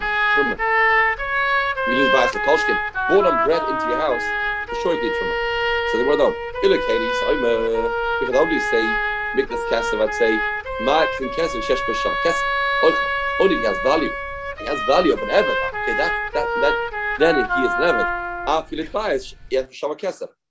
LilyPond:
\new Staff \with { instrumentName = "oboe" } { \time 4/4 \tempo 4 = 103 gis'4 a'4 cis''4 c''4 | gis'4 fis'8 e'8 dis'4 gis'4 | ais'2.~ ais'16 b'8.~ | b'4~ b'16 ais'4 gis'4.~ gis'16~ |
gis'16 ais'4 gis'4 c''4 cis''8.~ | cis''1~ | cis''4 dis''4 c''4 gis'4 | ais'4 gis'8 fis'8 f'2 | }